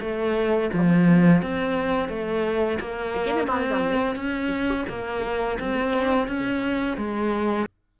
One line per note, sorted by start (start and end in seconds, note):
0.00 0.70 A3
0.73 1.41 F3
1.41 2.09 C4
2.09 2.78 A3
2.80 3.47 A#3
3.47 4.15 C4
4.15 4.85 C#4
4.88 5.58 A#3
5.59 6.27 C4
6.27 6.97 C#4
6.97 7.66 G#3